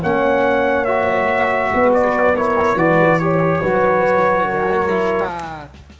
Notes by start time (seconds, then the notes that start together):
0.00 A#3 C#4 C#5 F#5
0.84 F#4 E5
1.74 B3 B4
1.93 D5
2.36 E4 A#4 C#5
2.74 E3 F#4 B4 D5
3.18 G4 C#5
3.61 F#3 F#4 B4
4.44 A#4
4.88 E4